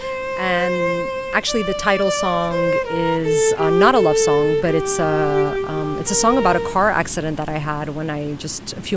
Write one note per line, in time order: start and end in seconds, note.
0.00 1.43 C5
1.46 2.50 D5
2.50 2.84 C5
2.84 3.20 A#4
3.24 3.57 A4
3.57 3.93 G4
3.93 4.64 A4
4.66 6.05 G4
6.05 6.76 A#4